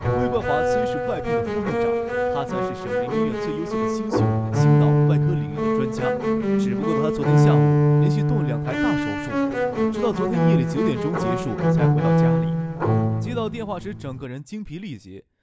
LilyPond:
\new Staff \with { instrumentName = "double bass" } { \time 4/4 \tempo 4 = 145 b,4 b2 ais8 gis8 | ais4 b4 fis4 b8 a8 | gis4 a4 a,4 d4~ | d4. a4 b8 a8 g8~ |
g8 a4 d2~ d8~ | d4 d'4. cis'8 b8 a8 | gis8 fis8 e4 a8 gis8 fis4 | e8 d8 e2 a,4 | }